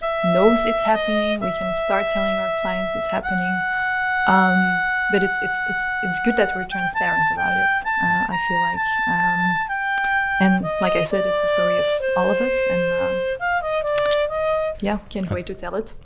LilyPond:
\new Staff \with { instrumentName = "clarinet" } { \time 4/4 \tempo 4 = 130 e''2 dis''4 e''4~ | e''2. fis''4~ | fis''1~ | fis''2~ fis''8 g''8 a''4 |
g''4 a''4 ais''4 a''4~ | a''4 g''2 dis''4 | d''2 c''2~ | c''4 f''8 dis''8 d''4 dis''4 | }